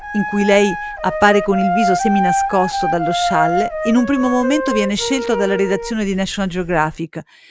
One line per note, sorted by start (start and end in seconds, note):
0.00 0.97 G#5
0.97 1.47 D#5
1.49 1.98 F5
1.98 2.46 G5
2.46 2.71 G#5
2.71 2.96 G5
2.97 3.69 F5
3.69 3.94 D#5
3.95 4.41 C#5
4.41 4.91 C5
4.98 5.97 A#4